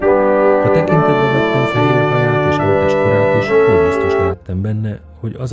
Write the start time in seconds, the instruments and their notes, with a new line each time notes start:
0.00 tuba G3, trombone B3, horn D4, trumpet G4
0.86 tuba F#3, trombone A3, trumpet D5
1.30 horn E4
1.72 tuba D3, trombone D4, horn F#4
2.59 tuba G3, horn B4, trumpet E5
3.47 tuba A3, trombone C#4, horn A4
3.93 horn G4